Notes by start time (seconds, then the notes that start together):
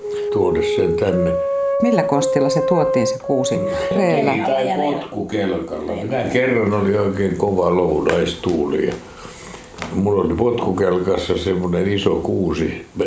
0.00 G#4
1.05 C#5
2.12 C5
3.20 C#5
4.24 B4